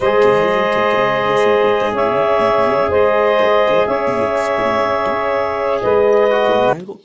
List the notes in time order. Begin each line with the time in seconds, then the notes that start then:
0.00 G#3 G#4 C5 D#5
1.92 C#4 C#5 E5
2.89 G#3 C5 D#5
3.86 C#4 C#5 E5
5.80 G#3 B4 D#5
6.30 F#4